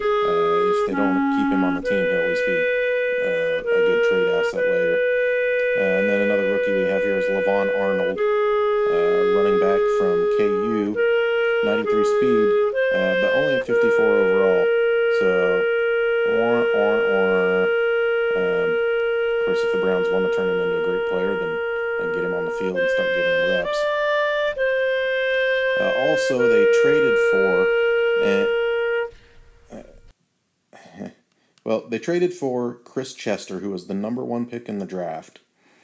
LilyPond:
\new Staff \with { instrumentName = "clarinet" } { \time 4/4 \tempo 4 = 66 gis'4 cis'4 b'2 | ais'4 b'2.~ | b'4 gis'2. | ais'4 gis'4 c''4 ais'4~ |
ais'1~ | ais'1~ | ais'4 c''4 d''4 c''4~ | c''4 ais'2. | }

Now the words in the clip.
uh, if they don't keep him on the team, he'll at least be uh, a good trade asset later. Uh, and then another rookie we have here is Levon Arnold, running back from KU, 93 speed, but only a 54 overall. So, or or or. Um, of course, if the Browns want to turn him into a great player, then then get him on the field and start giving him reps. Uh, also, they traded for, uh, well, they traded for Chris Chester, who was the number one pick in the draft.